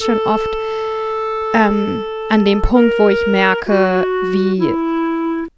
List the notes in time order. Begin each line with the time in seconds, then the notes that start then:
0.00 A4
2.73 A#4
3.66 F#4
4.56 E4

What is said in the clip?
schön oft ähm, an dem Punkt, wo ich merke, wie